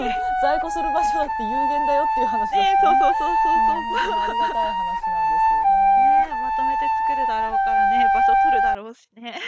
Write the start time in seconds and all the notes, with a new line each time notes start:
0.00 F#5
0.62 G#5
1.26 A5
2.51 G5
3.12 A5
3.74 A#5
5.01 A5
5.63 G5
6.29 A5
7.50 G5